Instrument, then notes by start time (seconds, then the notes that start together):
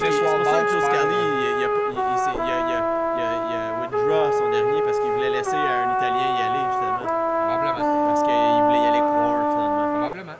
trombone
0.00 G#4
1.96 F#4
2.37 E4
3.91 G#4
5.45 F#4
7.03 E4
7.77 D4